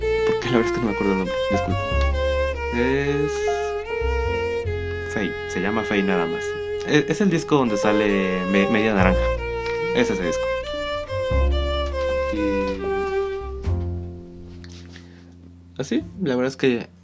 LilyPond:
\new Staff \with { instrumentName = "violin" } { \time 4/4 \tempo 4 = 141 a'4 f'4 ais'4 c''4 | cis''4 c''4 ais'4 gis'4~ | gis'4 ais'2 gis'4~ | gis'1~ |
gis'2 c''4 cis''4~ | cis''4 c''4 ais'2 | c''4 d''4 c''4 d''4 | c''4 b'4 g'2 | }